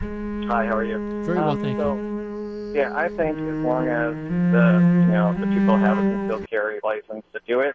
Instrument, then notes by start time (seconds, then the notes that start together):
cello
0.00 G#3
3.24 D#3
4.29 F3
5.35 G3